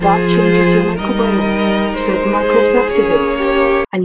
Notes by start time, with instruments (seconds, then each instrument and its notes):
0.00 cello F3, viola F4, violin G#4 C5
0.94 cello G3, viola D#4, violin A#4 D#5
1.93 cello G#3, violin C5
2.41 violin G#4
2.89 cello A#3, viola C#4, violin C#5
3.38 violin G4